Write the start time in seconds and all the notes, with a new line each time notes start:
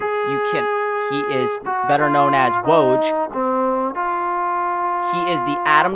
0.00 G#4
1.65 F#4
2.00 F4
2.63 D#4
3.33 C4
3.94 F4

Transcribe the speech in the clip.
you can, he is better known as Woj. He is the Adam